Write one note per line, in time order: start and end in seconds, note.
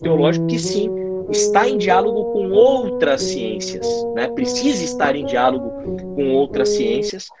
0.01 0.62 E3
0.62 1.25 F#3
1.27 1.87 G#3
1.87 2.50 A#3
2.53 3.16 B3
3.19 3.80 F#3
3.80 4.40 A#3
4.40 5.19 B3
5.21 5.84 C#4
5.85 6.48 F#3
6.51 7.10 G#3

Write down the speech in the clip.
teológico que sim está em diálogo com outras ciências, né? Precisa estar em diálogo com outras ciências.